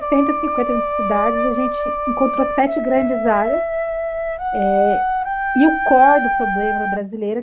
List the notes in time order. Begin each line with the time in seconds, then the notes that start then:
0.00 D5
2.65 E5
4.38 F#5
5.24 G5